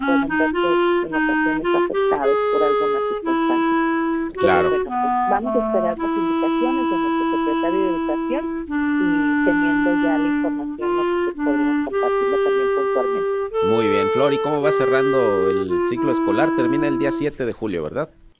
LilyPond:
\new Staff \with { instrumentName = "clarinet" } { \time 4/4 \tempo 4 = 111 cis'8 dis'8 f'4 dis'4 f'8 g'8 | gis'2 e'2 | fis'4 b4 a4 e'4~ | e'1 |
d'1 | f'4 d'4 g'2~ | g'4 a'2 g'4~ | g'4 f'8 e'2~ e'8 | }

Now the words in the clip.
pueden verse en ocasiones afectados por alguna circunstancia. Claro. bueno, pues vamos a esperar las indicaciones de nuestro secretario de Educación y teniendo ya la información nosotros podremos compartirla también puntualmente. Muy bien, Flor, ¿y cómo va cerrando el ciclo escolar? Termina el día 7 de julio, ¿verdad?